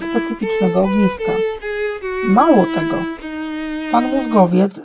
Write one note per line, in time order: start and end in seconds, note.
0.00 0.40 E4
0.41 0.81 A4
0.83 1.18 B4
1.18 1.58 A4
1.61 2.01 G#4
2.01 2.38 F#4
2.38 3.18 E4
3.21 4.51 D#4